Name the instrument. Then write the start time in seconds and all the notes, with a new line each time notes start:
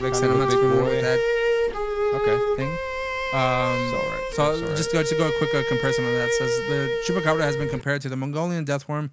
viola
0.00 G4
0.85 A#4
1.73 G#4
2.60 C5
4.32 A#4